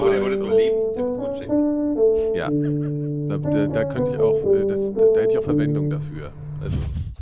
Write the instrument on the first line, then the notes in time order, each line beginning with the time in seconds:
tuba
0.00 G3
0.48 A3
0.96 B3
1.18 C#4
1.48 D4
1.96 A3
2.44 D3
3.44 D4
3.70 C#4
3.96 B3
4.16 A3
4.44 G3
4.95 A3
5.46 D3